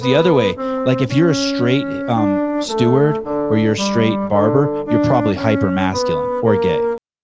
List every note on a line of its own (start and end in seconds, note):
0.00 0.54 B3
0.56 1.08 C4
1.08 2.14 C#4
2.14 2.67 D4
2.67 3.21 A3
3.24 3.76 D3
3.76 4.30 G3
4.31 4.85 D3
4.85 5.34 D4
5.34 5.88 C#4
5.91 6.43 B3
6.43 6.97 A#3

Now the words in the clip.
the other way. Like if you're a straight um steward or you're a straight barber, you're probably hyper masculine or gay.